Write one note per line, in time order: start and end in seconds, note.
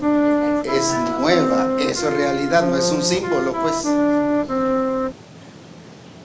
0.00 0.64 D4
0.66 1.29 E4
1.29 1.92 C4
1.94 2.57 F4
2.57 3.21 F3
3.21 3.52 F4
3.52 3.83 E4
3.83 4.47 D4
4.47 5.11 C4